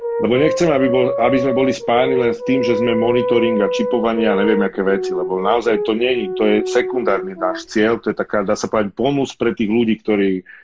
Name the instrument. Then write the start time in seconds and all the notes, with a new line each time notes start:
horn
0.00 A#4
0.32 C5
0.61 C#5
1.79 A#4
2.38 B4
4.12 A#4
4.74 F#4
5.34 A#4
5.63 G#4
5.89 F#4
7.35 E4